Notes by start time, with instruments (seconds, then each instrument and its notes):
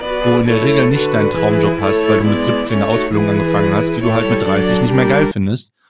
0.00 cello B3, viola F#4, violin B4 D5
0.20 viola G#4
0.44 cello A3, violin E4 C#5, viola A4
0.90 cello D3, violin F#4 B4
1.33 cello E3, violin E4, viola G#4
1.78 cello A3, viola A4, violin C#5
2.22 cello G#3, viola B3, violin D5
2.67 cello A3, viola C#4, violin C#5
2.88 viola D#4, violin F#4
3.11 cello E3, viola E4, violin G#4 B4
4.00 cello A3, violin A4 C#5
4.23 cello G3
4.42 cello F#3, viola D4, violin D5
4.88 cello G3, violin G4 A#4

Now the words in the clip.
du in der Regel nicht deinen Traumjob hast, weil du mit 17 eine Ausbildung angefangen hast, die du halt mit 30 nicht mehr geil findest